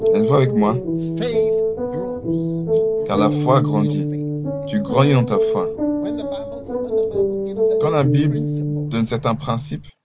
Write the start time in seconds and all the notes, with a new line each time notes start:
0.00 A3
0.43 G#3
0.67 F#3
0.84 E3
1.31 A3
1.77 B3
2.24 E3
2.66 A3
3.13 D3
4.44 C#4
4.88 B3
5.32 A3
5.78 D4
6.20 C#4
6.68 B3
6.89 A3
7.13 G3
7.56 A3
8.00 D3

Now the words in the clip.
Êtes-vous avec moi? Faith grows. You grow Car la foi grandit. Tu grandis dans ta foi. When the Bible, when the Bible gives certain Quand la Bible donne certains principes,